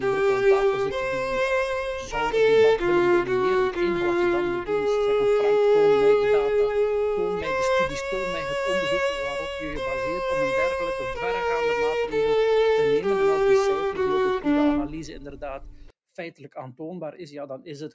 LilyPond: \new Staff \with { instrumentName = "violin" } { \time 4/4 \tempo 4 = 129 g'2 c''2~ | c''8 ais'8 a'4 f'4 fis'4 | f'2 gis'2~ | gis'1 |
c''4 cis''2.~ | cis''4 c''2. | ais'2 a'2 | g'2 fis'4 d'4 | }